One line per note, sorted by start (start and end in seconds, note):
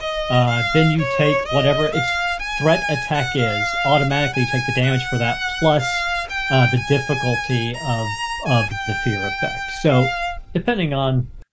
0.00 0.46 D#5
0.46 0.95 F5
0.98 1.45 C#5
1.45 1.92 D#5
1.92 2.39 F5
2.39 3.11 G#5
3.14 3.37 F#5
3.37 4.10 F5
4.10 4.33 F#5
4.33 4.81 G#5
4.82 5.78 F#5
5.78 6.27 F5
6.29 6.76 G5
6.76 7.73 G#5
7.73 8.45 A#5
8.45 8.69 G#5
8.70 9.89 G5
9.89 10.37 F5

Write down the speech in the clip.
uh, then you take whatever its threat attack is. Automatically, you take the damage for that plus uh, the difficulty of of the fear effect. So depending on